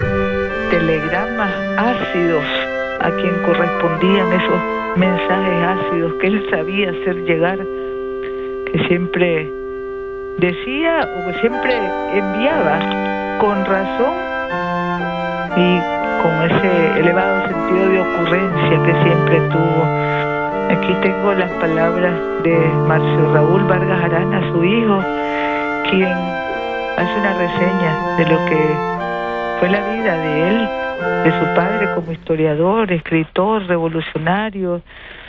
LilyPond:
<<
  \new Staff \with { instrumentName = "trumpet" } { \time 4/4 \tempo 4 = 60 d''2 e''4 d''4 | c''4 d''4 e''2~ | e''2. f''8 g''8~ | g''2~ g''8 a''8 g''8 f''8~ |
f''8 g''8 f''8 e''4 d''4 f''8~ | f''8 e''2 d''4.~ | d''4 f''4 g''4 a''4~ | a''4 g''2 f''4 | }
  \new Staff \with { instrumentName = "clarinet" } { \time 4/4 b'8 c''8 d''4. c''8 b'4 | a'4 g'2.~ | g'1~ | g'8 b'4 c''2 d''8 |
c''8 ais'4 e'8 f'16 g'16 f'8 g'8 a'8~ | a'8 ais'4 a'8 g'8 f'4.~ | f'4 a'4 c''4. ais'8 | c''8 a'8 d''4 c''2 | }
  \new Staff \with { instrumentName = "trombone" } { \time 4/4 g'2.~ g'8 fis'16 f'16 | e'4 d'4 c'2~ | c'2.~ c'8 d'8~ | d'4. e'4 f'8 e'8 d'8~ |
d'8 e'8 d'8 cis'4 a4 d'8~ | d'4. cis'4 a4.~ | a4 d'4 e'4 f'4~ | f'2 e'4 a'4 | }
  \new Staff \with { instrumentName = "double bass" } { \time 4/4 g8 a8 b8 g8 c'4 g4 | a4 b4 c'2~ | c'2.~ c'8 b8~ | b8 g4 c'4 f4 ais8 |
a8 g4 a4 d4.~ | d8 g4 a4 d4.~ | d4 d'4 c'8 ais8 a8 g8 | f4 ais4 c'4 f4 | }
>>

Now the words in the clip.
telegramas ácidos a quien correspondían esos mensajes ácidos que él sabía hacer llegar, que siempre decía o que siempre enviaba con razón y con ese elevado sentido de ocurrencia que siempre tuvo. Aquí tengo las palabras de Marcio Raúl Vargas Arana, su hijo, quien hace una reseña de lo que fue la vida de él de su padre como historiador, escritor, revolucionario,